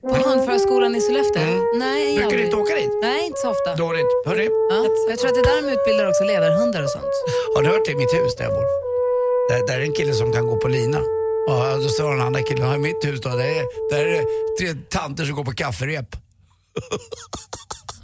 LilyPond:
\new Staff \with { instrumentName = "horn" } { \time 4/4 \tempo 4 = 131 c'4 g'4 gis'4 ais'4 | gis'2.~ gis'16 cis''8.~ | cis''16 b'4 a'2 b'8.~ | b'16 cis''4 d''4. cis''16 d''16 cis''8 b'16~ |
b'16 a'4 b'4 cis''4 b'8.~ | b'4~ b'16 a'2~ a'8.~ | a'1~ | a'4 b'4 a'2 | }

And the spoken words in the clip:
På hundförarskolan i Sollefteå? Mm. Nej, Brukar aldrig. du inte åka dit? Nej, inte så ofta. Dåligt. Hörrni, Ja. Jag tror att det är där de utbildar också ledarhundar och sånt. Har du hört det i mitt hus där jag bor? Där, där är en kille som kan gå på lina. Ja, då sa den andra killen, "Ja, i mitt hus då, där är, där är det tre tanter som går på kafferep.